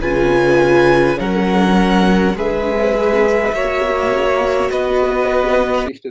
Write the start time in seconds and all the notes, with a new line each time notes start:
0.00 C#3 F4 B4 G#5
1.17 F#3 C#4 A#4 F#5
2.34 G#3 G#4 B4 E5
3.52 A#3 F#4 C#5
4.71 B3 B4 D#5